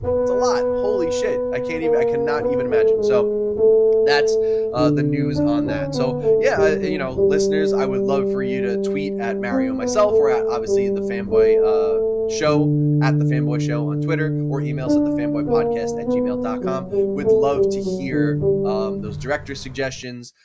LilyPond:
\new Staff \with { instrumentName = "tuba" } { \time 4/4 \tempo 4 = 101 b2. ais4 | b8 a8 gis4 a2 | d4 d'8 cis'8 b8 a8 g8 fis8 | g1 |
c'8 b8 a4 g4 a4~ | a4 d2.~ | d4 d'4 ais4 b4 | fis8 g8 a8 g8 fis8 d8 g4 | }